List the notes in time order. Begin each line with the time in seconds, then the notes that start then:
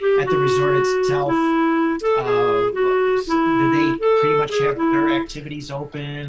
0.00 G4
0.24 F#4
1.25 E4
2.00 A4
2.23 G#4
2.72 F#4
3.26 E4
3.98 A4
4.49 G#4
4.75 E4